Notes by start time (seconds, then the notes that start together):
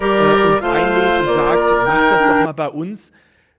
0.00 G3 G4 A#4 D5
0.60 A3 F4 C5 F5
1.25 A#3 D5
1.55 A#4
1.85 D#3 D#4 G5
2.17 D4